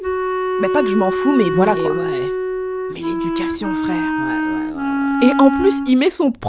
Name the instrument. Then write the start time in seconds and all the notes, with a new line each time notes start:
clarinet
0.00 F#4
2.98 E4
3.58 D#4
4.72 C#4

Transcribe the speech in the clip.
Ben, pas que je m'en fous, mais voilà Mais quoi. Ouais. Mais l'éducation, frère. Ouais, ouais, ouais, ouais. Et en plus, il met son,